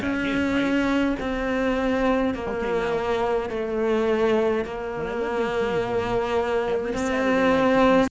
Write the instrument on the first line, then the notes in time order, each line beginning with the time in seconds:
cello
0.00 C#4
1.20 C4
2.34 A#3
3.49 A3
4.64 A#3
6.93 C4